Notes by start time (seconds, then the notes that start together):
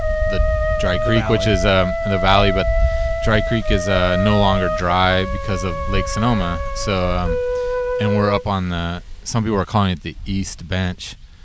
0.00 D#5
1.23 E5
3.61 D#5
4.85 C#5
7.23 B4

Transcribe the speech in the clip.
the Dry The Creek, which is um, the valley. But Dry Creek is uh, no longer dry because of Lake Sonoma. So, um, and we're up on the. Some people are calling it the East Bench